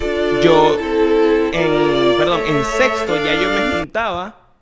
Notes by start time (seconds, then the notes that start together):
0.00 D4 F4 A4 D5
0.78 C4 E4 A4
1.52 A#3 F4 A#4 D5
1.92 D5
2.30 A3 A4 C#5 E5
3.07 D4 D5 F5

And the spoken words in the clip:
Yo en, perdón, en sexto ya yo me juntaba